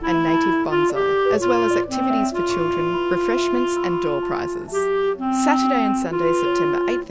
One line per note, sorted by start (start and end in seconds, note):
0.01 0.68 E4
0.68 0.92 F4
0.93 1.38 G4
1.38 1.85 F4
1.88 2.32 C4
2.32 4.66 F4
4.71 5.16 G4
5.16 6.09 C4
6.09 7.03 F4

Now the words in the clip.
and native bonsai, as well as activities for children, refreshments, and door prizes. Saturday and Sunday, September 8th